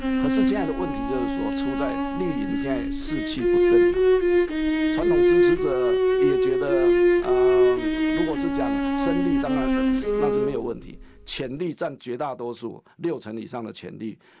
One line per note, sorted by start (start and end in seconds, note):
0.00 0.56 C4
0.56 3.06 C#4
3.07 3.35 D#4
3.39 3.93 F4
3.93 4.20 F#4
4.20 4.48 F4
4.48 5.01 D#4
5.01 5.56 F4
5.56 6.67 F#4
6.67 7.23 F4
7.24 7.77 F#4
7.77 8.32 D#4
8.34 9.45 C#4
9.45 10.00 C4
10.02 10.58 G#3